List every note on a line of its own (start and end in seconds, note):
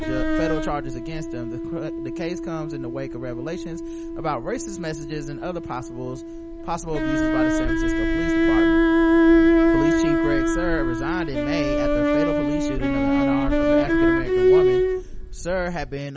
0.00 0.69 D#4
0.69 6.91 E4
6.94 7.66 D#4
7.66 11.32 E4
11.32 12.79 D4
12.79 13.50 C#4
13.50 13.86 D4
13.87 14.24 E4
14.26 14.99 F#4